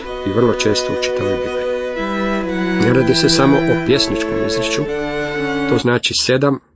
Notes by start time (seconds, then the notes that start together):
0.00 B3 F#4 B4 D#5
1.95 G3 E4 E5
2.43 F#3 F#5
2.91 E3 G5
3.89 A3 A4 C#5
4.86 D3 D4 F#5
5.35 C#4